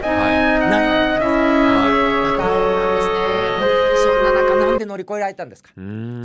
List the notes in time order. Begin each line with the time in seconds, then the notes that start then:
0.00 C4 D#4 D#5 G#5
0.60 F#5
1.20 C#4 E4 E5
1.81 G#4 C#5
2.38 F#3 A4 D#5
3.60 G#3 G#4 C5
4.16 F#4